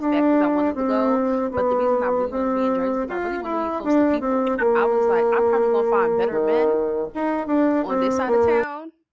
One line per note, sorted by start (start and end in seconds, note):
0.00 0.74 D4
0.74 1.51 C4
1.51 2.28 B3
2.30 3.07 C4
3.08 3.43 F4
3.43 3.82 E4
3.84 4.20 D4
4.20 4.58 C4
4.59 6.30 A#3
6.30 7.07 D#3
7.14 7.46 D#4
7.46 7.85 D4
7.88 8.26 C4
8.26 8.64 A#3